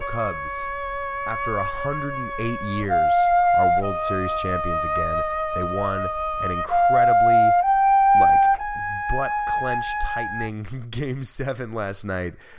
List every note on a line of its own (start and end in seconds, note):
0.00 2.86 C#5
2.88 3.81 F5
3.81 6.67 D#5
6.68 7.61 F5
7.61 8.57 G5
8.58 10.48 G#5